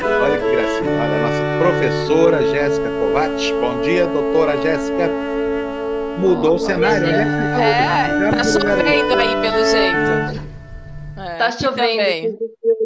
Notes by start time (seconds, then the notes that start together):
0.00 G#3 B3 B4 E5
0.20 D5
0.40 A3 E4 A4 C#5
0.81 D3 F#4 D5
2.06 A3 C#4 E5
6.80 D3 D4 F#5
8.07 D4
8.49 C#4
8.68 B3 B4
8.90 A3
9.09 G3 E5
9.50 A3 C#4 A4
9.91 D3 A3 F#5